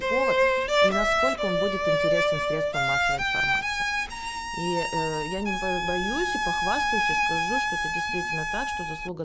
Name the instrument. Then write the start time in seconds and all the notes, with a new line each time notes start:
violin
0.01 C5
0.68 D5
0.91 E5
1.37 D5
2.73 F5
3.18 G5
3.62 G#5
4.10 A#5
5.45 G#5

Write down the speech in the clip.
повод и насколько он будет интересен средствам массовой информации. И э, я не боюсь и похвастаюсь и скажу, что это действительно так, что заслуга